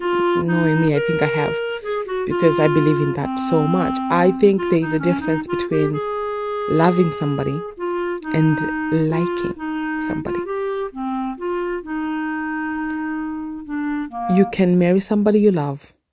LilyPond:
\new Staff \with { instrumentName = "clarinet" } { \time 4/4 \tempo 4 = 132 f'4 dis'4 ais'2 | gis'8 fis'8 f'2 c'4~ | c'2 f'8 dis'8 cis'8 dis'8 | f'8 g'8 gis'2.~ |
gis'4 f'4 dis'2 | f'4 dis'4. f'8 g'4 | c'4 f'4 dis'2~ | dis'2 d'4 ais4 | }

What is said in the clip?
Knowing me, I think I have, because I believe in that so much. I think there is a difference between loving somebody and liking somebody. You can marry somebody you love,